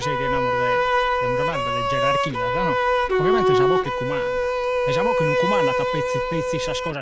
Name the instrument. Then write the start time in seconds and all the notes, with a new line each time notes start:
violin
0.00 B4
1.52 C#5
2.34 B4
3.09 F#4
3.84 B4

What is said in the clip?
serie di de musonare de gerarchia, no? Ovviamente sa che comanda. E sa che non comanda a pezzi, pezzi sa cosa